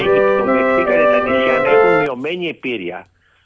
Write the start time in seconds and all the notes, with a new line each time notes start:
0.00 G3 G4 B4 D5
0.44 C4 C5 E5
0.84 B3 D5
1.24 C4 C5 E5
1.46 B3
1.65 A3 A4 F5